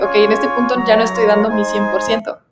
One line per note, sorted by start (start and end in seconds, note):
0.00 0.74 C#3
0.00 0.73 F4
0.00 1.47 C#5
0.00 0.73 G#5
0.73 1.47 F#3
0.73 1.10 F#4
0.73 1.47 A#5
1.13 1.49 F4
1.47 2.20 G#3
1.47 2.20 D#4
1.47 2.20 C5
1.47 2.20 G#5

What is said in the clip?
ok, en este punto ya no estoy dando mi 100%.